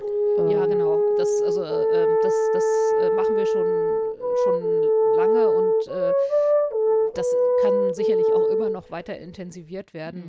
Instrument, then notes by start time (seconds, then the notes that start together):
horn
0.00 G#4
1.67 A4
4.19 B4
4.61 A4
5.87 C#5
6.29 D5
6.71 A4
7.14 B4
7.96 A4